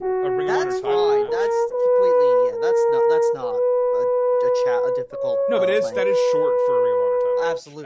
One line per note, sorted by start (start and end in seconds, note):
0.00 0.83 F#4
0.83 1.25 G#4
1.28 1.70 A#4
1.70 2.52 B4
2.52 3.36 A#4
3.39 5.08 B4
5.10 5.91 C#5
5.91 7.60 B4